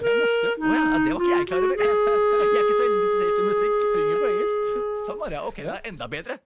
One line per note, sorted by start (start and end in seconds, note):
0.00 0.57 A#4
0.57 1.15 D#4
1.15 1.45 F4
1.47 1.74 F#4
1.74 5.24 G#4